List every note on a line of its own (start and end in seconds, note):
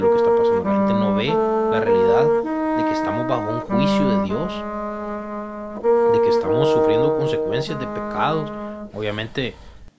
0.00 0.61 A#3
0.63 1.24 G3
1.25 1.84 A3
1.84 2.42 A#3
2.42 3.65 D#4
3.68 4.27 G3
4.27 5.80 G#3
5.82 6.43 A#3
6.43 7.66 D#3
7.66 8.88 G#3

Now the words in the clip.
lo que está pasando, la gente no ve la realidad de que estamos bajo un juicio de Dios, de que estamos sufriendo consecuencias de pecados. Obviamente